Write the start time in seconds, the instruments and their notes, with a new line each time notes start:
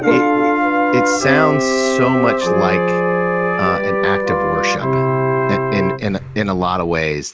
0.00 tuba D4, trombone F4, horn A4, trumpet F5
0.61 horn B4
1.20 tuba C4, trombone G4, horn C5, trumpet E5
2.40 tuba F3, trombone G#4, trumpet D5
3.62 tuba G3, trombone G4, horn B4
4.22 trombone F4
4.79 tuba C3, trombone E4, horn G4, trumpet C5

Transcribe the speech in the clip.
it, it sounds so much like uh, an act of worship in in in a lot of ways